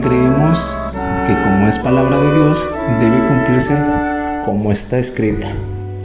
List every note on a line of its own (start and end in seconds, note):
0.00 0.47 A3
0.00 0.92 A3
0.00 0.92 E4
0.00 0.91 C#5
0.48 0.91 G#3
0.91 1.79 F#3
0.91 1.80 C#4
0.91 1.84 A4
0.91 1.84 F#5
1.79 2.70 B3
1.79 2.71 F#4
1.79 2.74 D5
1.86 2.71 B4
2.71 3.64 C#4
2.71 3.65 E4
2.71 4.52 A4
2.71 3.65 E5
3.64 4.55 D4
3.64 4.56 D4
3.64 4.57 F#5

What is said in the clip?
creemos que como es palabra de Dios, debe cumplirse como está escrita.